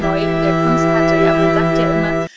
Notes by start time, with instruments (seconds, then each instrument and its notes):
0.00 cello E3, viola E4, violin G4 E5